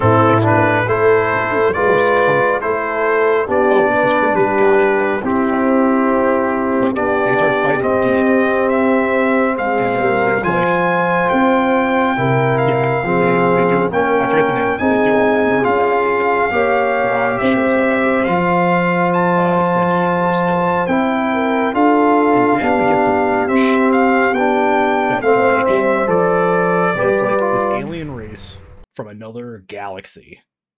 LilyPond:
<<
  \new Staff \with { instrumentName = "trumpet" } { \time 4/4 \tempo 4 = 69 a'8 b'8 c''4 d''4 c''4 | d''4 b'4 g'2 | d''4 dis''4 e''4 f''4 | gis''4 g''4. f''4. |
g''4 gis''4 f''2 | e''4 f''4 a''2 | g''4 f''2 e''8 f''8 | g''4 f''8 e''8 d''2 | }
  \new Staff \with { instrumentName = "horn" } { \time 4/4 e'4 a'4 b'4 a'4 | g'8 b'8 g'4 e'2 | g'2. gis'8 ais'8 | c''2 ais'4 gis'4 |
ais'4 gis'2 cis''4 | c''1~ | c''8 ais'8 a'4 g'2~ | g'4 c''2 b'4 | }
  \new Staff \with { instrumentName = "trombone" } { \time 4/4 c'8 d'8 e'4 f'4 e'4 | d'2 c'2 | d'4 c'2. | f'2 e'4 c'4 |
cis'4 dis'4 f'4 g'4~ | g'4 f'2. | e'4 f'4 d'4 c'4 | d'4 c'4 a'4 g'8 f'8 | }
  \new Staff \with { instrumentName = "tuba" } { \time 4/4 a,4 a4 gis4 a4 | b4 g4 c'2 | b4 c'2 gis8 g8 | f4 c'4 c4 f4 |
ais4 c'4 cis'4 ais4 | c'4 f2. | c'4 d'4 b4 c'4 | b4 a8 g8 f4 g4 | }
>>